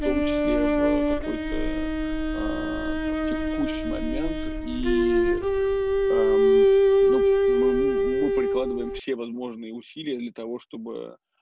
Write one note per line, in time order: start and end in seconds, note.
0.00 1.20 D4
1.21 4.81 D#4
4.84 5.41 F4
5.41 8.99 G4